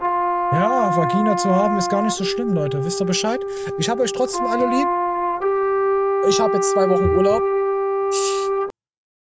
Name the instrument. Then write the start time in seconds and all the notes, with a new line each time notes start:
trombone
0.00 F4
2.17 G4
4.32 F4
5.40 G4